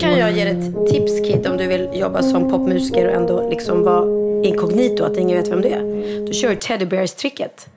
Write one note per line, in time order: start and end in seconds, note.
0.00 0.73 F3
0.74 1.44 G#3
1.44 2.17 C#4
2.17 2.90 C4
2.92 3.64 A#3
3.64 6.57 G#3